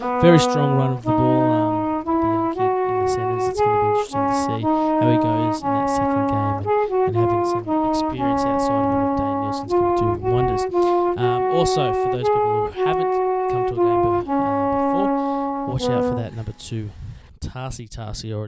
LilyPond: \new Staff \with { instrumentName = "saxophone" } { \time 4/4 \tempo 4 = 118 b2 dis'2 | e'4 fis'2 gis'4 | cis'4 dis'2 cis'4~ | cis'4 gis'8 fis'8 f'4 dis'4 |
cis'2. f'4 | fis'4 f'4 fis'2 | gis'4 fis'2 f'4 | cis'2. b4 | }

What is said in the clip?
Very strong run of the ball. Um, the young kid in the centres. It's going to be interesting to see how he goes in that second game, and, and having some experience outside of him of Dane Nielsen's going to do him wonders. Um, also, for those people who haven't come to a game be, uh, before, watch out for that number two, Tarsi Tarsi or.